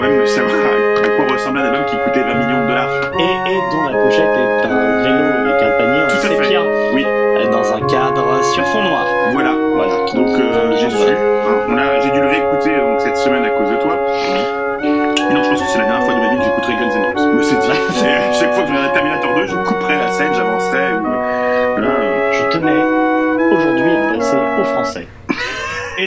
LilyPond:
<<
  \new Staff \with { instrumentName = "trumpet" } { \time 4/4 \tempo 4 = 77 dis''2 f''2 | ais''4 gis''4 fis''4 f''4 | dis''2 cis''4 gis''4 | fis''2. f''4~ |
f''2. fis''8 gis''8 | a''4 gis''4 fis''4 gis''4~ | gis''4 fis''2 dis''4 | e''4 fis''4 gis''4 e''4 | }
  \new Staff \with { instrumentName = "horn" } { \time 4/4 c''2 cis''2~ | cis''4 c''4 dis''4 cis''4~ | cis''4 c''4 gis'4 cis''8 b'8 | ais'4 gis'8 ais'8 c''4 cis''4~ |
cis''2. a'8 b'8 | cis''4. b'8 a'4 d''4 | cis''8 b'8 ais'2 b'4 | cis''4 b'2 cis''4 | }
  \new Staff \with { instrumentName = "trombone" } { \time 4/4 gis'1 | fis'8 f'8 dis'4 gis'2~ | gis'8 dis'8 gis'8 fis'8 f'2 | fis'8 f'8 dis'4 gis'2~ |
gis'2. fis'4~ | fis'4 f'4 fis'2 | f'4 fis'2. | gis'4 fis'4 e'8 dis'8 cis'4 | }
  \new Staff \with { instrumentName = "tuba" } { \time 4/4 gis2 cis'4 cis4 | fis4 gis4 c'4 cis'4 | gis2 cis4 cis'4 | dis'8 cis'8 c'8 ais8 gis4 cis'4~ |
cis'2. d'4 | cis'8 b8 cis'4 d'8 cis'8 b4 | cis'4 fis2 b4 | cis'4 dis'4 e'4 ais4 | }
>>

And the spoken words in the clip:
même savoir à, quoi ressemblait un album qui coûtait 20 millions de dollars. et, et dont la pochette est un vélo avec un panier en Tout à fait. sépia Oui. Euh, dans un cadre sur fond noir. Voilà. Voilà. Donc euh, j'ai su. hein, on a, j'ai dû le réécouter donc cette semaine à cause de toi. Et donc je pense que c'est la dernière fois de ma vie que j'écouterai Guns N' Roses. Moi c'est dit. Et chaque fois que je regarderai Terminator 2, je couperai la scène, j'avancerai ou euh, euh, Je tenais aujourd'hui à m'adresser aux Français et